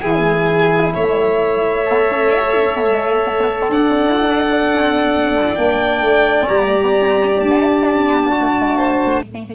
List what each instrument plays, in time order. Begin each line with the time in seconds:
0.00 tuba E3, trombone E4, violin G#4 G#5
0.93 tuba A3, violin C#5 E5
1.85 trombone A4
3.68 tuba D4, violin D5 F#5
5.54 tuba A#3, trombone D4, violin G5
6.01 tuba A3
6.47 tuba G3, trombone G4, violin A#5
7.40 tuba D4, violin A5
8.30 trombone F#4
8.77 violin C5